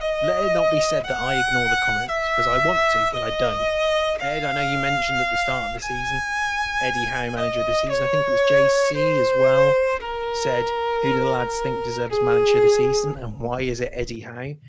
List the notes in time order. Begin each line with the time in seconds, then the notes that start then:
0.00 D#5
1.03 F#5
2.08 E5
3.12 D#5
4.19 F5
5.81 G#5
7.36 D#5
7.89 C#5
8.94 C5
10.00 A#4
12.09 G#4